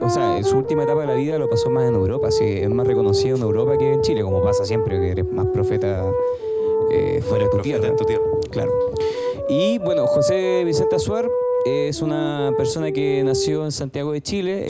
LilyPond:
\new Staff \with { instrumentName = "horn" } { \time 4/4 \tempo 4 = 141 f'4 g'8 ais'4 a'8 ais'4~ | ais'4 a'4 g'2 | a'2 b'4 a'8 g'8 | fis'2 b'4 a'4~ |
a'4 b'4 a'2 | b'4 a'8 b'8 cis''4 d''4~ | d''8 b'8 a'4 b'2 | e'4 a'4 g'2 | }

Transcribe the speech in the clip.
O sea, en su última etapa de la vida lo pasó más en Europa. Así que es más reconocido en Europa que en Chile, como pasa siempre, que eres más profeta eh, fuera de tu Profeta tierra. en tu tierra. Claro. Y bueno, José Vicente Azuar es una persona que nació en Santiago de Chile.